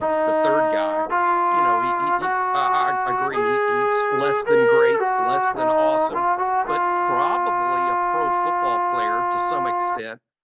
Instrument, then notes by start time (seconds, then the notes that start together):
trombone
0.01 D#4
1.10 F4
2.21 F#4
3.33 G#4
4.45 A#4
4.99 F#4
5.56 D#4
6.14 F4
6.37 F#4
6.66 F4